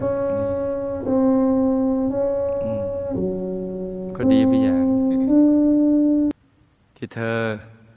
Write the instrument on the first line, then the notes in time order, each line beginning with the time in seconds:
tuba
0.00 C#4
1.05 C4
2.10 C#4
3.15 F#3
4.22 C4
5.27 D4